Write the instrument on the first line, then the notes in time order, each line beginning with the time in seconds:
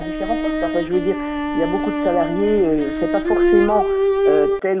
viola
0.00 D#4
0.91 D4
2.79 D#4
3.24 F4
3.69 G4